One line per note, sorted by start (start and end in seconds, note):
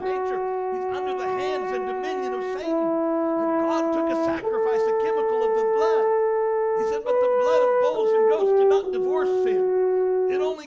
0.00 2.62 F#4
2.62 4.39 E4
4.42 7.05 A4
7.05 7.93 B4
7.95 8.37 A4
8.37 8.82 G4
8.83 10.56 F#4